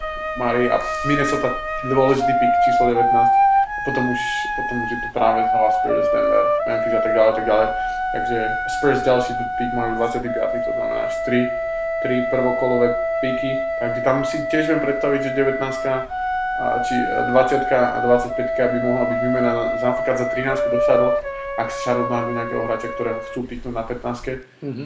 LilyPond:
\new Staff \with { instrumentName = "flute" } { \time 4/4 \tempo 4 = 82 dis''2. f''4 | g''4 gis''2 fis''4 | d''4 e''4 fis''2~ | fis''2 e''2~ |
e''1~ | e''2 fis''2~ | fis''4 e''2. | d''4 cis''2. | }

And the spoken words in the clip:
Mari a Minnesota dôležitý pik číslo 19 a potom už, potom už je tu práve znova Spurs, Denver, Memphis a tak ďalej, tak ďalej. Takže Spurs ďalší pík majú 25, to znamená 3, 3 prvokolové píky, takže tam si tiež viem predstaviť, že 19 či 20 a 25 by mohla byť vymená napríklad za 13 do Charlotte, ak si Charlotte nájdu nejakého hráča, ktorého chcú píknuť na 15, mm-hmm.